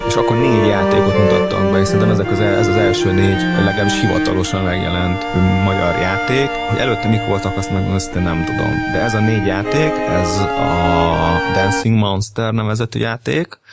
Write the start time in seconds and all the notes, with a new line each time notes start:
0.00 A#3 F4 A#4 D5
0.37 A3
0.72 G3 G4
1.10 F#3 A4 C5
1.48 G3 G4 A#4
1.87 F3
2.21 D#3 F4 F5
2.61 D3
2.96 D#3 G5
3.32 F3 D#4
3.52 D4
3.72 G3 D#4
4.04 D#3
4.41 A#3 D4 F5
8.15 D#4 G5
9.61 C4 G#4 D#5
10.34 C#4 F5
11.09 A#3 A#4 G5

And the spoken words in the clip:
és akkor négy játékot mutattak be, és szerintem ezek az, ez az első négy legalábbis hivatalosan megjelent magyar játék. Hogy előtte mik voltak, azt meg azt nem tudom. De ez a négy játék, ez a Dancing Monster nevezetű játék.